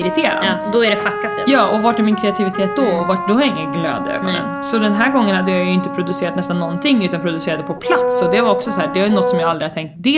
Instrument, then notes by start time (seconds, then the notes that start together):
trombone
0.00 D#4
0.86 G#4
2.11 F#4
2.53 G#4
2.97 F4
3.37 C#4
7.81 B3
8.64 C#4
9.10 B3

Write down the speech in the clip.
irriterad. Ja, då är det fuckat redan. Ja, och vart är min kreativitet då? Och vart, då har jag ingen glöd i ögonen. Nej. Så den här gången hade jag ju inte producerat nästan någonting utan producerade på plats. Och det var också så här, det är något som jag aldrig har tänkt, det